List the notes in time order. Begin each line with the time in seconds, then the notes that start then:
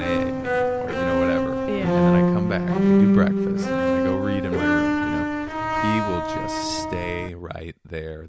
0.00 C4
0.44 B3
0.91 C4
1.83 F3
2.72 G3
3.62 C4
4.56 D4
5.47 D#4